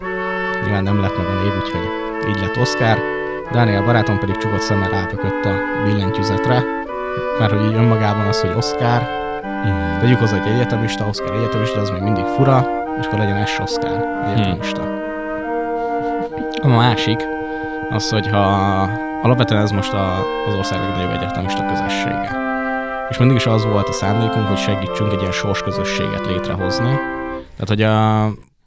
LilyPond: <<
  \new Staff \with { instrumentName = "flute" } { \time 4/4 \tempo 4 = 70 cis''4 d''4 cis''4 b'4~ | b'4 cis''4 b'4 a'4 | d''4 e''4 fis''4 g''4~ | g''4 dis''4 f''4 g''4 |
f''4 dis''4 f''4 g''4~ | g''1 | f''4 g''8 f''8 e''2 | f''8 e''8 d''2 c''4 | }
  \new Staff \with { instrumentName = "oboe" } { \time 4/4 a'4 b'4. a'4. | gis'4 a'4 gis'4 a'4 | b'4 cis''4 c''4 b'4~ | b'4 c''4 ais'2~ |
ais'1~ | ais'2. c''4~ | c''4 b'4 g'4 c''4~ | c''2 b'4 g'4 | }
  \new Staff \with { instrumentName = "clarinet" } { \time 4/4 fis'4 e'2 fis'4 | e'2 d'4 e'4 | fis'8 d'8 a'2 d'4~ | d'4 g'4 f'4 dis'4 |
d'4 dis'4. d'8 dis'4~ | dis'1 | d'8 c'8 d'4 c'4 g'4 | c'4 a'4 g'8 f'8 e'4 | }
  \new Staff \with { instrumentName = "bassoon" } { \time 4/4 fis4 gis4 a4 d4 | e4 a4 b4 cis'4 | b4 a4 d4 g4~ | g4 c'4 d'4 dis'4 |
ais8 gis8 g8 gis8 ais4 dis4~ | dis2 dis'8 d'8 c'8 ais8 | gis4 g4 c'4. b8 | a8 g8 f4 g4 c4 | }
>>